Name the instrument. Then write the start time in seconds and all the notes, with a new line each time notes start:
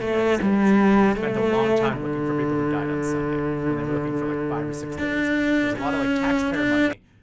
cello
0.00 A3
0.41 G3
1.15 A3
1.93 D3
4.97 D4
5.78 C#4
6.54 D4